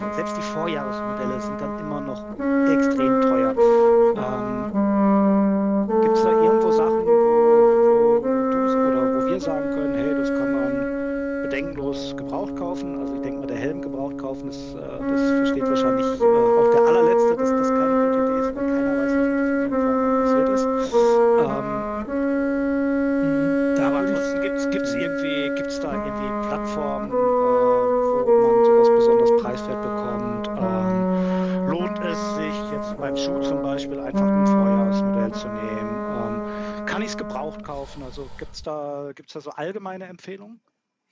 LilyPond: \new Staff \with { instrumentName = "bassoon" } { \time 4/4 \tempo 4 = 51 gis2 cis'8 c'8 ais8 gis8 | g4 a4 ais4 c'4 | cis'2 cis2~ | cis8. cis'8 c'8 ais4 c'4 cis'16~ |
cis'8. c'4 ais8 gis8 cis'4~ cis'16~ | cis'2 gis4 b4 | ais4 gis4 fis4 gis4 | cis4 g4 gis2 | }